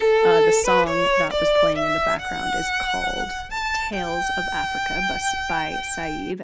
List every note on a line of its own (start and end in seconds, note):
0.00 0.64 A4
0.64 0.86 B4
0.86 1.30 C#5
1.30 1.74 D5
1.75 2.18 E5
2.18 3.50 F#5
3.50 3.92 A5
3.92 6.32 G5